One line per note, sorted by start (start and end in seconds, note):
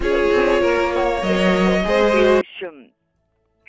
0.00 0.29 C#4
0.00 1.19 F4
0.00 0.61 G#4
0.00 1.22 C#5
0.31 0.61 C4
0.61 1.22 A#3
0.61 0.92 A#4
0.94 1.86 C#5
1.19 1.83 F#3
1.19 1.81 A#4
1.19 2.41 D#5
1.84 2.41 G#3
1.84 2.13 G#4
1.84 2.41 C5
2.13 2.41 F#4